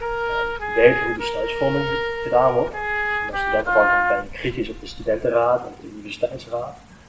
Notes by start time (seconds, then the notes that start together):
0.00 A#4
0.59 G#4
1.19 A#4
2.73 G#4
3.32 G4
3.65 F4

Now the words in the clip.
eh, weet hoe besluitvorming gedaan wordt. En als studentenvakbond ben je kritisch op de studentenraad en de universiteitsraad.